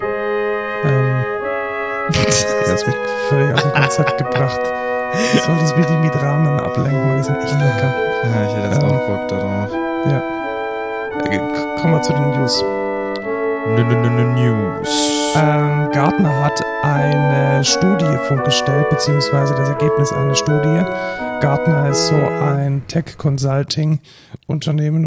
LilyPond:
<<
  \new Staff \with { instrumentName = "trumpet" } { \time 4/4 \tempo 4 = 85 dis''2 e''4 dis''4 | gis''4 cis''4 dis''2~ | dis''4.~ dis''16 e''8 fis''8 g''4 fis''16~ | fis''4.~ fis''16 g''2 fis''16~ |
fis''4.~ fis''16 e''2~ e''16~ | e''4 fis''4. g''8 a''4 | g''4 fis''8 e''8 d''4 e''8 d''8 | cis''4 fis''2 e''4 | }
  \new Staff \with { instrumentName = "horn" } { \time 4/4 c''2 cis''4 c''4 | b'4 cis''4 b'2~ | b'4.~ b'16 g'8 a'8 b'4~ b'16~ | b'2~ b'8. a'4~ a'16~ |
a'8. b'2 a'4~ a'16~ | a'1 | b'4 cis''4 b'2 | a'8 b'8 cis''4 b'2 | }
  \new Staff \with { instrumentName = "trombone" } { \time 4/4 gis'1~ | gis'4 fis'2.~ | fis'4.~ fis'16 e'2 dis'16~ | dis'4.~ dis'16 e'2 d'16~ |
d'2~ d'8. cis'4~ cis'16~ | cis'4 d'2 e'4 | d'4 cis'4 fis'4 e'4~ | e'2 dis'4 gis'4 | }
  \new Staff \with { instrumentName = "tuba" } { \time 4/4 gis2 cis'4 gis4~ | gis4 ais4 b2~ | b4.~ b16 c'4 b8 a8 b16~ | b4.~ b16 e'4 cis'4 d'16~ |
d'8. b4 g4 a4~ a16~ | a4 d'2 cis'4 | b4 ais4 b8 a8 gis4 | a8 gis8 a8 fis8 b4 e4 | }
>>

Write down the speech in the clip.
Ähm, ja, das mich völlig aus dem Konzept gebracht. Du solltest mich nicht mit Rahmen ablenken, weil die sind echt lecker. Ja, ich hätte jetzt Ähm, auch Bock darauf. Ja. Äh, Kommen wir zu den News. News. Ähm, Gartner hat eine Studie vorgestellt, beziehungsweise das Ergebnis einer Studie. Gartner ist so ein Tech-Consulting-Unternehmen